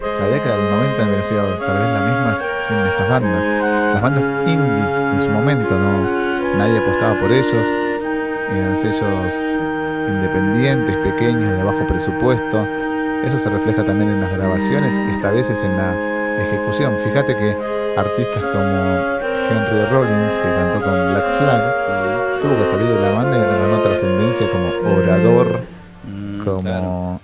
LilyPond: <<
  \new Staff \with { instrumentName = "clarinet" } { \time 4/4 \tempo 4 = 75 dis''2 f''4 g''4 | gis''8 fis''8 f''2~ f''8 fis''8 | gis''4 ais''4 g''2~ | g''1~ |
g''2 ais''4 gis''4~ | gis''2 dis''4 f''4 | g''4 gis''4 f''2 | dis''4 f''8 dis''8 cis''4 c''4 | }
  \new Staff \with { instrumentName = "horn" } { \time 4/4 c''2 cis''2 | c''4 gis'2. | b'4 ais'2.~ | ais'1~ |
ais'2. c''4~ | c''2. cis''4~ | cis''4 dis''4 cis''2 | a'8 ais'8 c''4. ais'4 a'8 | }
  \new Staff \with { instrumentName = "clarinet" } { \time 4/4 gis'2. ais'4 | dis'4 cis'2 f'4~ | f'2 dis'2~ | dis'1~ |
dis'1~ | dis'2 gis'2 | ais'4 gis'2~ gis'8 fis'8~ | fis'4 f'2. | }
  \new Staff \with { instrumentName = "cello" } { \time 4/4 gis2 cis'4 ais4 | gis4 cis2 cis'4~ | cis'8 d'4. dis'2 | dis1 |
dis'2 g4 gis4~ | gis2. cis'4 | c'8 ais8 c'4 cis'8 c'8 ais4 | c'8 ais8 a4 ais4 f4 | }
>>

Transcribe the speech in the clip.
La década del 90 hubiera sido tal vez la misma sin estas bandas. Las bandas indies en su momento, no nadie apostaba por ellos. Eran sellos independientes, pequeños, de bajo presupuesto. Eso se refleja también en las grabaciones y hasta a veces en la ejecución. Fíjate que artistas como Henry Rollins, que cantó con Black Flag, tuvo que salir de la banda y ganó trascendencia como orador, Mm, como claro.